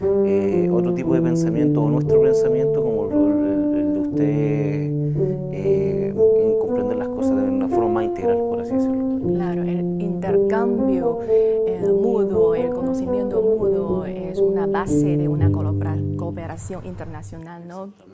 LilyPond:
\new Staff \with { instrumentName = "tuba" } { \time 4/4 \tempo 4 = 117 g4 f4 e4 d4 | a2 d'2 | d2 fis4 g4 | a4 b4 c'4 f'4 |
ais4 c'4 f2 | g4 c'8 ais8 a4 g4 | a8 b8 c'8 b8 a8 g8 fis4 | g4 d4 g,2 | }